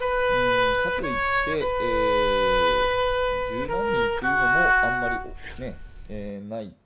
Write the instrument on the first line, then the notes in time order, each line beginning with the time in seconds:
oboe
0.00 B4
1.02 C#5
1.60 B4
3.68 A#4
4.22 F#4